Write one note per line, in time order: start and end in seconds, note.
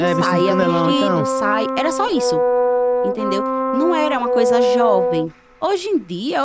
0.00 2.11 C4
2.11 3.16 B3
3.16 4.21 C4
4.21 5.26 B3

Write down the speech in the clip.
É, vestido saia, canelão, vestido, então. saia. Era só isso. Entendeu? Não era uma coisa jovem. Hoje em dia,